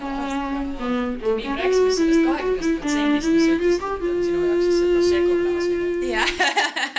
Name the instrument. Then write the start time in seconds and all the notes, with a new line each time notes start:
viola
0.00 C#4
0.79 B3
1.22 A3
1.43 C#4
1.58 F#4
1.96 E4
2.38 F#4
2.60 E4
2.82 D4
3.21 E4
3.59 F4
3.80 G4
4.00 F4